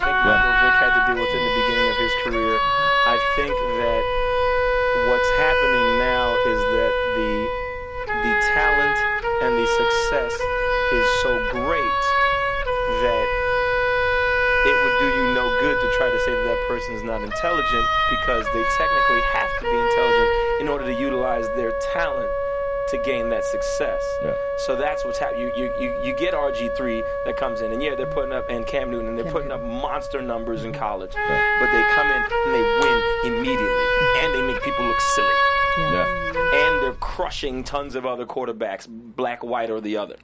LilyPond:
\new Staff \with { instrumentName = "oboe" } { \time 4/4 \tempo 4 = 52 fis'4 b'4 cis''4 b'4~ | b'2. gis'4 | ais'4 b'4 cis''4 b'4~ | b'2. dis''4 |
cis''4 ais'4 cis''2~ | cis''1~ | cis''2. gis'4 | ais'4 b'4 cis''4. b'8 | }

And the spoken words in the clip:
think Yeah. Michael Vick had to deal with it in the beginning of his career. I think that what's happening now is that the the talent and the success is so great that it would do you no good to try to say that that person is not intelligent because they technically have to be intelligent in order to utilize their talent to gain that success. Yeah. So that's what's happening. You, you, you, you get RG3 that comes in, and yeah, they're putting up, and Cam Newton, and they're Cam putting Newton. up monster numbers in mm-hmm. college. Yeah. But they come in and they win immediately, mm-hmm. and they make people look silly. Yeah. Yeah, And they're crushing tons of other quarterbacks, black, white, or the other.